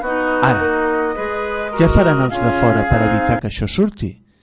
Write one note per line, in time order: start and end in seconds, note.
0.00 0.57 B3
0.00 1.14 D#4
0.00 1.15 F#4
0.00 2.29 D#5
0.58 1.15 A#3
1.14 2.30 G#3
1.14 1.71 G#4
1.14 1.71 B4
1.71 2.30 F#4
1.71 2.28 A#4
2.29 2.87 C#4
2.29 2.87 F4
2.29 3.39 G#4
2.29 3.39 F5
2.87 3.39 C4
2.87 3.39 D#4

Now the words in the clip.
Ara. Què faran els de fora per evitar que això surti?